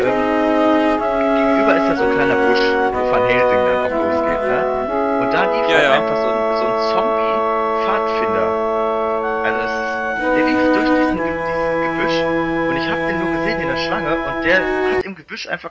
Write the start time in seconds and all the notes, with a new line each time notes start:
0.00 C4 D#4 G#4 D#5
0.98 C#4 E5
1.95 A#3 F#4 F#5
2.91 B3 D#5
3.87 G#3 E4 E5
4.37 F#4
4.85 C#4 E4 G#4
5.35 B3
5.83 A3 C#5
9.22 F#5
10.16 B3 D#4 B4
11.13 E3 E4 G#5
14.07 E4
14.54 D#4 F#4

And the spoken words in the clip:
Ähm, gegenüber ist ja so ein kleiner Busch, wo Van Helsing dann auch losgeht, ne? Und da lief Ja, halt ja. einfach so ein, so ein Zombie-Pfadfinder. Also es ist, der lief durch diesen, dieses Gebüsch und ich habe den nur gesehen in der Schlange und der hat im Gebüsch einfach